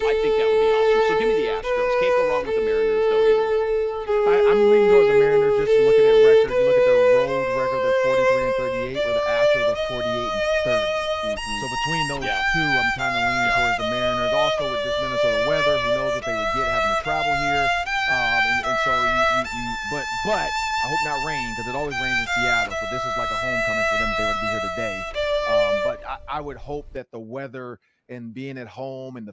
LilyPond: \new Staff \with { instrumentName = "violin" } { \time 4/4 \tempo 4 = 74 a'2 b'4 a'4~ | a'4 gis'2 a'4 | b'4 c''2 d''4 | dis''2 ais''4 g''4 |
f''4 dis''4 d''2 | e''4 f''4 g''4 e''4 | a''2. g''8 f''8 | e''2. d''4 | }